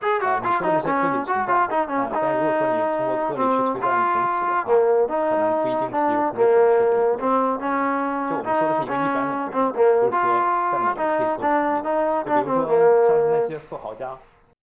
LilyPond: \new Staff \with { instrumentName = "trombone" } { \time 4/4 \tempo 4 = 142 gis'8 fis'8 f'8 dis'8 cis'4 fis'8 f'8 | dis'8 cis'8 dis'2. | c'4 f'2 ais4 | dis'2 d'4 ais4~ |
ais4 c'4 cis'2 | dis'4 cis'4. c'8 ais4 | f'2 dis'4 d'4 | dis'4 d'8 c'8 ais2 | }